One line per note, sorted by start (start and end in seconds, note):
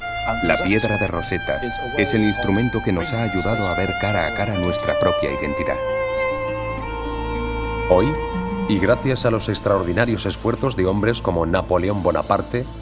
0.00 0.70 F5
0.70 1.08 G#5
1.12 2.99 G5
2.99 4.51 F5
4.53 5.27 D5
5.27 6.79 C5
6.81 9.09 A#4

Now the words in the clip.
La piedra de Rosetta es el instrumento que nos ha ayudado a ver cara a cara nuestra propia identidad. Hoy, y gracias a los extraordinarios esfuerzos de hombres como Napoleón Bonaparte,